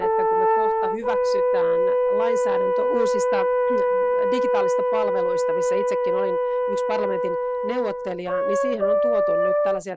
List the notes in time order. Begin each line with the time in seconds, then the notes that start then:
0.00 A4
1.02 B4
8.26 C#5
8.79 D5